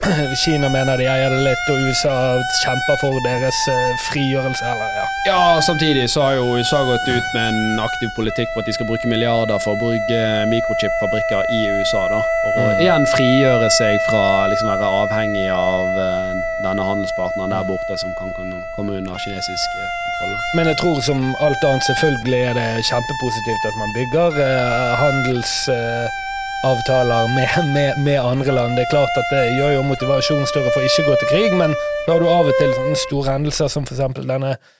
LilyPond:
\new Staff \with { instrumentName = "violin" } { \time 4/4 \tempo 4 = 58 fis''4 f''4 fis''4 a''4 | g''2 fis''2 | e''1~ | e''1~ |
e''2~ e''8 f''4.~ | f''8 g''4 a''2 f''8~ | f''8 g''2. f''8~ | f''4 d''2 c''4 | }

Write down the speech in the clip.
Kina mener de eier det litt, og USA kjemper for deres eh, frigjørelse, eller ja. Ja, samtidig så har jo USA gått ut med en aktiv politikk på at de skal bruke milliarder for å bruke mikrochipfabrikker i USA, da. For å Mm. igjen frigjøre seg fra liksom være avhengig av eh, denne handelspartneren der borte som kan komme under kinesisk eh, kontroll. da. Men jeg tror som alt annet, selvfølgelig er det kjempepositivt at man bygger eh, handelsavtaler med, med, med andre land. Det er klart at det gjør jo motivasjonen større for ikke å gå til krig, men så har du av og til sånne store hendelser som for eksempel denne